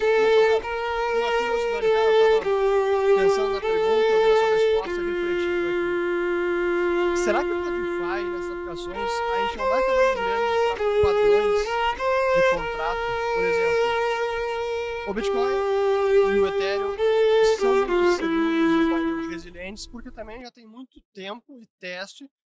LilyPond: \new Staff \with { instrumentName = "violin" } { \time 4/4 \tempo 4 = 99 a'4 ais'2 a'4 | g'2 a'2 | f'1~ | f'2~ f'8. ais'4 c''16~ |
c''8. ais'4 gis'4. ais'8 c''16~ | c''8. ais'2.~ ais'16~ | ais'4 g'2. | a'4 g'8 f'8 e'2 | }